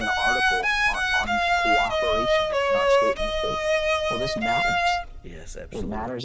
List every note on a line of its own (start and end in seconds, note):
0.00 0.63 F#5
0.63 0.94 G#5
0.94 1.25 F#5
1.26 1.89 F5
1.89 2.52 D#5
2.52 3.15 C#5
3.16 4.40 D#5
4.40 5.04 F5